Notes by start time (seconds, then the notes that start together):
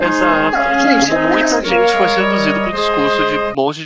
0.00 G#3 D#4 G#4 C5
0.52 C#4 F5
1.07 C4 D#4 D#5
1.61 A#3 A#4 C#5
1.68 F5
1.93 G#3
2.16 G3 D#5
2.71 G#3 G#4 C5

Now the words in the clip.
né? Exato. Não, gente, Como é que muita assim- gente foi seduzido pro discurso de um monte